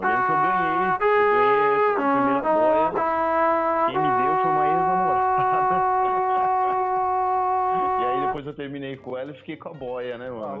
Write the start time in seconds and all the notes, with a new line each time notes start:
0.02 F#4
1.00 G#4
1.97 C#4
2.43 D#4
2.96 E4
3.93 F#4